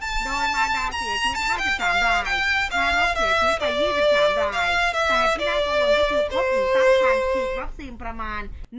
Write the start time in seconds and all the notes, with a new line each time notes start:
0.00 A5
0.92 A#5
1.34 A5
1.58 G5
1.78 F5
2.24 G5
2.71 F5
3.14 E5
3.59 D5
4.52 F5
4.93 E5
5.39 D5
6.30 C5